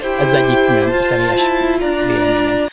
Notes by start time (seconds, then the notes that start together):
0.00 E4 G4 C5 G5
0.87 F4 A5
1.36 E4
1.80 D4 D5 A#5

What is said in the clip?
Ez egyik milyen személyes véleményem.